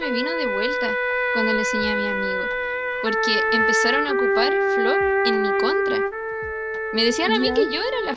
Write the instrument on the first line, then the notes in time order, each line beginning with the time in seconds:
trumpet
0.00 B4
3.05 A4
4.08 G4
6.11 A4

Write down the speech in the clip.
me vino de vuelta cuando le enseñé a mi amigo. Porque empezaron a ocupar flop en mi contra. Me decían a mí que yo era la